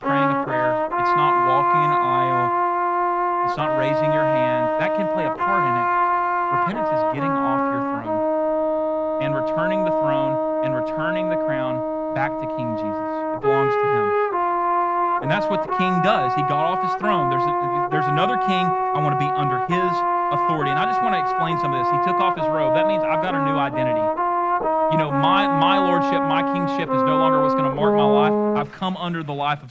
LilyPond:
\new Staff \with { instrumentName = "trombone" } { \time 4/4 \tempo 4 = 67 cis'8 dis'8 f'2. | dis'2 f'4. dis'8 | cis'4 dis'2.~ | dis'2. gis'4 |
f'4 dis'8 fis'4. f'4 | fis'2 f'4 fis'4 | f'4 dis'4 cis'8 dis'8 f'8 dis'8 | cis'2 c'4 gis4 | }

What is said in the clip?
praying a prayer, it's not walking an aisle, it's not raising your hand. That can play a part in it. Repentance is getting off your throne and returning the throne and returning the crown back to King Jesus. It belongs to him. And that's what the king does. He got off his throne. There's, a, there's another king. I want to be under his authority. And I just want to explain some of this. He took off his robe. That means I've got a new identity. You know, my, my lordship, my kingship is no longer what's going to mark my life. I've come under the life of